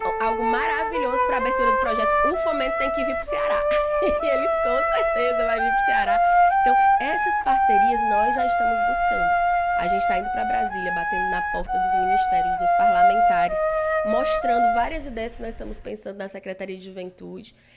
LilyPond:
\new Staff \with { instrumentName = "flute" } { \time 4/4 \tempo 4 = 129 a'2 b'4 c''4 | d''4 e''2 d''4~ | d''4 e''2. | g''4 f''4 g''4 gis''4 |
g''4 gis''4 f''2~ | f''2 fis''4 gis''4~ | gis''4 fis''2 f''4~ | f''4 dis''2 f''4 | }